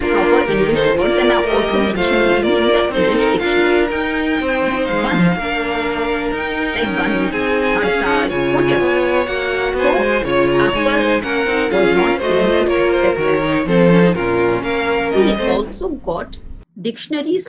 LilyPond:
<<
  \new Staff \with { instrumentName = "violin" } { \time 4/4 \tempo 4 = 123 ais'4. c''8 d''4 dis''4 | f''4 d''4 c''8 ais'8 f''4 | g''2 f''2~ | f''4 g''2 gis''4 |
f''8 fis''8 gis''2 fis''4 | gis''4 cis''8 ais''8 gis''4 fis''4 | f''4 dis''4 cis''8 c''8 cis''4 | c''4 ais'4 f''4 dis''4 | }
  \new Staff \with { instrumentName = "violin" } { \time 4/4 f'4 g'8 a'8 ais'2 | c''4 ais'4 a'4 ais'4~ | ais'4 c''2 ais'4~ | ais'2. gis'4~ |
gis'4 cis''2. | c''4 cis''4. c''8 ais'4 | gis'8 ais'8 c''4 ais'2 | a'4 f'4 ais'4. c''8 | }
  \new Staff \with { instrumentName = "viola" } { \time 4/4 d'4 dis'4 f'4 g'4 | f'2 dis'4 f'4 | dis'2. d'4~ | d'4 dis'2. |
cis'8 dis'8 f'2 fis'4~ | fis'4 f'4 dis'4 cis'8 dis'8 | f'4 fis'8 f'4. fis'8 dis'8 | c'8 cis'16 dis'16 cis'2~ cis'8 c'8 | }
  \new Staff \with { instrumentName = "cello" } { \time 4/4 ais4 dis4 ais4 a8 g8 | a4 ais4 c'4 d'4 | dis'4 c'4 gis8 f8 ais4~ | ais4 dis'4 cis'4 c'4 |
cis'4 cis4 b4 ais4 | b8 gis8 cis4 gis4 ais8 c'8 | cis'4 a4 ais4 dis4 | f4 ais,4 ais4 g8 a8 | }
>>